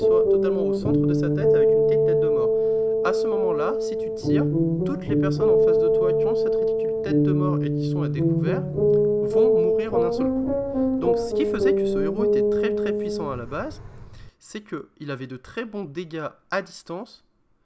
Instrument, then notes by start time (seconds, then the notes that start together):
tuba
0.00 A3
0.24 G3
0.84 D3
1.40 A3
4.23 D3
4.51 E3
4.78 F#3
5.07 D3
5.38 A3
7.06 D3
8.17 E3
8.44 F#3
8.75 G#3
9.31 A3
9.92 A#3
10.17 C4
10.46 C#4
10.74 C4
11.03 A#3
11.30 G#3
11.59 G3
12.15 G#3